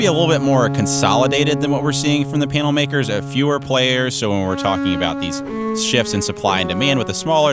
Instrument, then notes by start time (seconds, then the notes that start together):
double bass
0.00 C#3
4.46 C#4
5.48 A3
5.98 G#3
6.50 F#3